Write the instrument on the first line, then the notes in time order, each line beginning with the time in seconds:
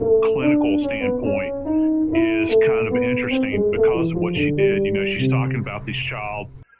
tuba
0.00 A3
0.41 D4
0.82 C#4
1.01 B3
1.24 C#4
1.65 D#4
2.12 E4
2.49 A3
2.91 B3
3.30 C4
3.52 G#3
3.77 A3
3.93 E3
4.14 F3
4.36 D3
4.56 G3
5.18 C3